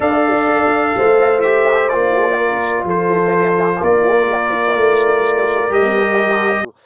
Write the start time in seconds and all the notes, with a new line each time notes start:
0.00 D4 A4 D5 F5
0.96 A3 C5
1.41 G4 E5
1.88 A#3 F4 D5
2.36 A#4
2.84 F3 A4 C5
3.78 A#3 A#4 D5
4.75 A3
5.69 G3 G4 D#5